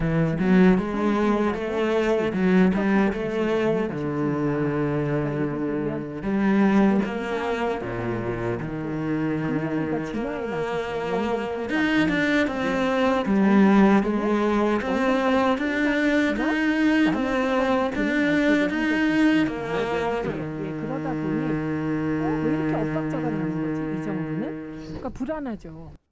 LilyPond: \new Staff \with { instrumentName = "cello" } { \time 4/4 \tempo 4 = 77 e8 fis8 gis4 a4 fis8 g8 | a4 d2. | g4 ais4 ais,4 dis4~ | dis4 ais2 dis'8 d'8 |
c'4 g4 gis4 c'4 | d'4 dis'4 c'4 d'4 | dis'4 ais4 dis2~ | dis1 | }